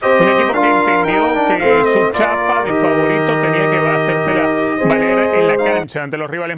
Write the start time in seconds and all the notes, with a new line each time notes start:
0.01 C4 G4 C5 D#5
0.53 D4 F4 A#4 F5
1.04 D#4 G5
1.33 D4
1.59 A3 C4 C5 F5
1.84 D#5
2.13 A#3 F4 A#4 D5
2.65 D#3 G4 D#5
4.26 D#4
4.77 C4 G#4 C5
5.31 G#3
5.57 D#4 F5
5.71 F#5